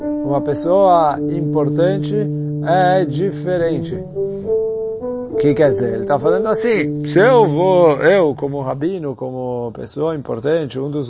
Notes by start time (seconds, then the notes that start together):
0.00 D4
1.14 D3
3.60 E3
3.89 F#3
4.14 G3
4.45 A3
5.00 B3
5.32 A3
5.63 G3
6.21 A3
6.73 D3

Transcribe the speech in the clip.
Uma pessoa importante é diferente. O que quer dizer? Ele está falando assim, se eu vou, eu como rabino, como pessoa importante, um dos